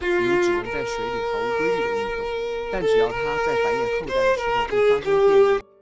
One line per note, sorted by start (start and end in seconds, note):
0.01 0.63 F4
0.64 2.80 A#4
2.80 3.10 A4
3.10 4.03 A#4
4.08 4.37 C5
4.37 4.68 A#4
4.70 5.01 G#4
5.04 5.61 G4